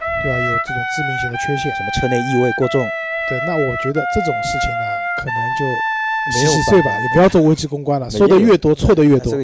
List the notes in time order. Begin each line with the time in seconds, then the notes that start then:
0.00 E5
0.66 F#5
1.32 G5
2.61 E5
3.95 F5
5.26 A5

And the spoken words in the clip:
对吧？有这种致命性的缺陷，什么车内异味过重，对，那我觉得这种事情呢，可能就洗洗睡吧，也不要做危机公关了，说的越多，错的越多这个。